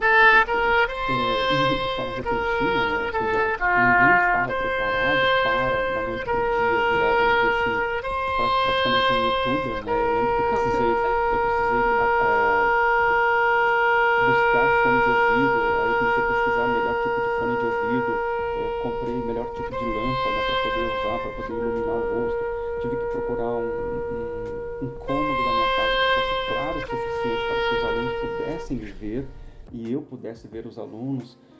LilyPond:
\new Staff \with { instrumentName = "oboe" } { \time 4/4 \tempo 4 = 67 a'8 ais'8 c''4. ais'4 a'8 | f'4 c''2 ais'4~ | ais'4 c''2 ais'4~ | ais'1~ |
ais'1~ | ais'2 c''2 | ais'1 | c''2 ais'2 | }